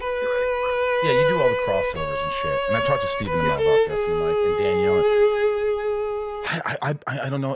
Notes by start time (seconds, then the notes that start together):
0.00 B4
1.95 C#5
3.26 B4
3.57 A4
3.89 G#4